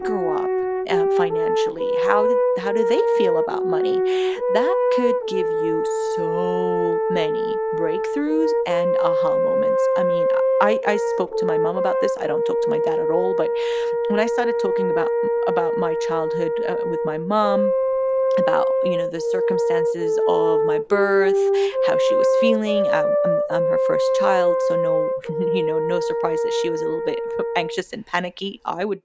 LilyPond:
\new Staff \with { instrumentName = "horn" } { \time 4/4 \tempo 4 = 69 fis'4 g'8 a'8 b'4 ais'4 | fis'4 b'4 a'2~ | a'4. ais'8 c''2~ | c''8 ais'8 a'8 c''8 ais'2~ |
ais'1 | c''2 ais'4 a'4 | g'4 c''4 d''4 c''4~ | c''4 ais'2. | }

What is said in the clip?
grow up? Uh, financially how did how do they feel about money? That could give you so many breakthroughs and aha moments. I mean i i spoke to my mom about this i don't talk to my dad at all but when i started talking about about my childhood uh, with my mom about you know the circumstances of my birth how she was feeling I'm, I'm, I'm, her first child so no you know no surprise that she was a little bit anxious and panicky i would